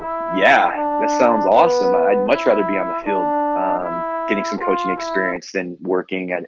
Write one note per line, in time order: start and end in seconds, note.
0.00 0.74 E4
0.74 1.51 D4
1.53 2.30 B3
2.31 3.04 E4
3.04 3.81 D4
3.82 4.59 E4
4.60 4.97 F4
4.97 5.35 E4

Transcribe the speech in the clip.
"Yeah, that sounds awesome. I'd much rather be on the field, um, getting some coaching experience than working at